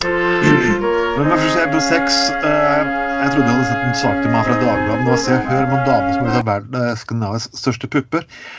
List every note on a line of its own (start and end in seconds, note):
0.00 0.80 F3
0.00 1.19 F4
0.00 0.80 A4
0.00 0.81 C5
0.80 1.20 A#3
0.80 1.20 A#4
0.80 1.21 C#5
1.19 1.59 C4
1.19 1.59 D#4
1.19 6.23 G#4
1.19 1.61 D#5
1.59 2.80 C#4
1.59 4.42 C#4
1.59 2.42 F5
2.42 2.82 E5
2.81 4.00 C#3
2.81 4.23 F5
4.00 4.41 C#4
4.23 4.63 D#5
4.42 5.02 C4
4.42 5.03 D#4
4.63 5.24 G#5
5.03 5.22 A#3
5.03 5.23 C#4
5.22 5.42 C4
5.22 5.43 D#4
5.22 5.44 F#5
5.43 5.63 G#3
5.43 5.63 C4
5.43 6.25 F5
5.64 6.41 C#4
5.64 6.23 C#4
6.23 6.41 D#4
6.23 6.41 C5
6.23 6.41 F#5